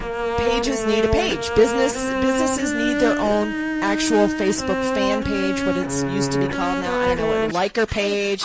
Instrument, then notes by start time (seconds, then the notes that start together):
cello
0.00 A#3
0.65 A3
1.32 A#3
1.94 C4
2.60 D4
3.30 D#4
4.57 C4
5.22 C#4
5.85 C#3
6.52 C#4
6.84 B3
7.17 A3